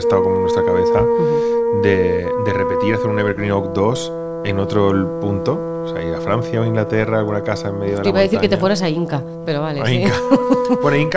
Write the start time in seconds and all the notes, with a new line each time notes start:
0.00 A#3
2.22 B3
3.34 E3
10.01 B3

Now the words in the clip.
estado como en nuestra cabeza, de, de, repetir, hacer un Evergreen Oak 2 en otro punto, o sea, ir a Francia o Inglaterra, alguna casa en medio de la iba a decir que te fueras a Inca, pero vale. A Inca. Bueno, Inca